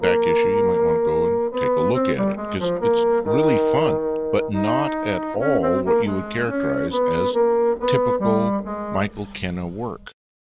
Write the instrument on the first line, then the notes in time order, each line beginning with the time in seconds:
bassoon
0.00 A#3
1.51 B3
1.93 C4
2.17 G3
2.36 G#3
2.59 F3
2.80 A#3
3.24 D#3
4.52 D#4
5.39 C#4
5.61 C4
5.85 A#3
6.05 G#3
6.47 C#4
6.90 B3
7.33 A#3
7.80 B3
8.19 G3
8.64 G#3